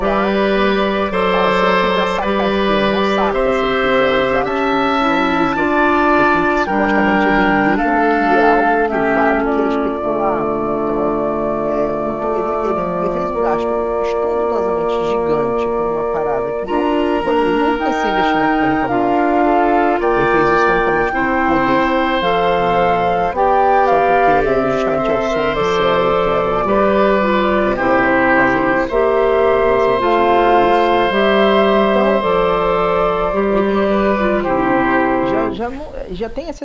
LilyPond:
<<
  \new Staff \with { instrumentName = "flute" } { \time 4/4 \tempo 4 = 54 d''2. e''4 | a''2 g''4 f''4 | e''8 d''2.~ d''8~ | d''2. ais''4 |
g''4 f''4 g''2 | f''4 g''8 f''8 e''4 d''4~ | d''4 c''4 e''4 f''4 | e''4 d''2 c''4 | }
  \new Staff \with { instrumentName = "oboe" } { \time 4/4 b'4 c''4 b'4 c''4 | e''4 d''4 ais'4 a'4 | g'8 f'2.~ f'8~ | f'2. ais'4~ |
ais'4. a'8 d''4 c''4~ | c''4 d''4. c''4. | b'4 g'4 c''2~ | c''2~ c''8 b'8 g'4 | }
  \new Staff \with { instrumentName = "clarinet" } { \time 4/4 g'4 a'4 g'2~ | g'8 e'8 f'4 d'2 | cis'4 a2. | ais2. f'8 d'8 |
dis'4 f'2 e'4 | a'4 g'4. a'16 ais'16 a'4 | g'8 f'8 e'4 g'4 f'4 | g'4 a'4 g'8. f'16 e'4 | }
  \new Staff \with { instrumentName = "bassoon" } { \time 4/4 g4 fis4 g4 c'4 | cis'4 d'4 g4 a4~ | a4 d2 a8 f8 | ais2. d'8 ais8 |
dis'4 d'4 ais4 c'4 | f4 b4 c'4 f4 | g4 c4 ais4 a4 | g4 f4 g4 c4 | }
>>